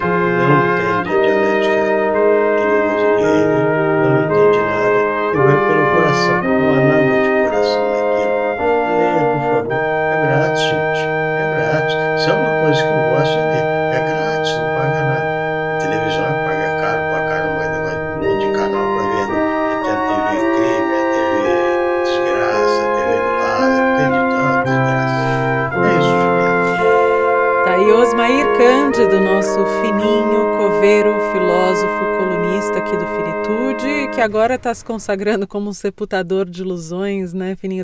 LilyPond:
<<
  \new Staff \with { instrumentName = "trumpet" } { \time 4/4 \tempo 4 = 56 c''4 dis''4 c''4 ais'4 | c''4 d''4 dis''4 f''4~ | f''4 g''2.~ | g''1~ |
g''4 ais''2. | gis''2 g''8 f''8 g''4 | f''2 cis''4 dis''8 cis''8 | c''1 | }
  \new Staff \with { instrumentName = "horn" } { \time 4/4 gis'4 ais'4. gis'4 g'8 | gis'2 g'4 c''4 | ais'1~ | ais'1~ |
ais'2 dis''8 cis''16 dis''16 cis''8 c''8~ | c''2.~ c''8 ais'8 | a'4 c''4 ais'2 | gis'1 | }
  \new Staff \with { instrumentName = "trombone" } { \time 4/4 f'4 dis'2.~ | dis'4 f'4 dis'2 | d'4 dis'2.~ | dis'1~ |
dis'4. f'8 g'8 fis'8 g'4~ | g'4 f'2 e'4 | c'4 f'2 dis'4~ | dis'1 | }
  \new Staff \with { instrumentName = "tuba" } { \time 4/4 f4 g4 gis4 dis4 | gis4 g8 f8 c'4 gis4 | ais4 dis2.~ | dis1~ |
dis4 g4 dis'4 e'4 | f'4 gis8 ais8 c'4 c4 | f4 a4 ais8 gis8 g4 | gis1 | }
>>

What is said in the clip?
não entende a dialética que ele usa de Hegel, não entende nada e vai pelo coração. Não há nada de coração naquilo. Leia, por favor. É grátis, gente. É grátis. Se é uma coisa que eu gosto é ler. É grátis, não paga nada. A televisão paga caro para caramba, um monte de canal para ver. É, tem a TV crime, a TV desgraça, a TV do lado, tem de tudo, é uma desgraça. É isso, Juliana. Tá aí Osmair Cândido, nosso fininho, coveiro, filósofo, colunista aqui do Finitude, que agora está se consagrando como um sepultador de ilusões, né, Fininho?